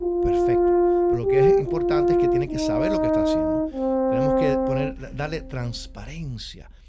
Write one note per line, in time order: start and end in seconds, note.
0.00 1.22 F4
1.22 1.63 G4
1.66 2.47 F4
2.47 3.71 D#4
3.71 4.96 C4